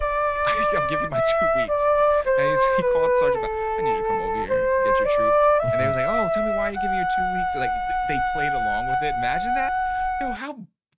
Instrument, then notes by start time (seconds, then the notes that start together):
flute
0.00 D5
1.11 E5
1.67 D5
2.25 C5
2.81 B4
3.34 A4
4.49 C5
5.04 D5
5.59 E5
6.73 F#5